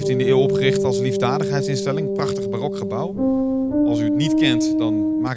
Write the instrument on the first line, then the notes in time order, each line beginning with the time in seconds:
tuba
0.00 G3
3.17 C4
3.70 D4
4.21 D#4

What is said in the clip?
17e eeuw opgericht als liefdadigheidsinstelling. Prachtig barok gebouw. Als u het niet kent, dan maak